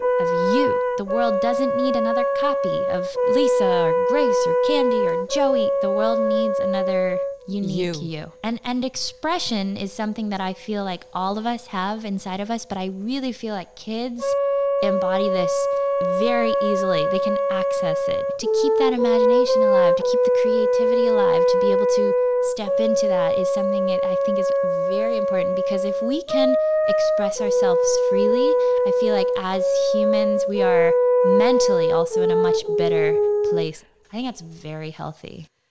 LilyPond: \new Staff \with { instrumentName = "horn" } { \time 4/4 \tempo 4 = 57 b'4 cis''2 b'4~ | b'4 cis''2 b'4~ | b'1~ | b'4. cis''2~ cis''8~ |
cis''4. a'8 b'8 c''8 b'4~ | b'4. cis''2~ cis''8~ | cis''4 dis''4 b'2 | cis''4 b'4. a'8 gis'4 | }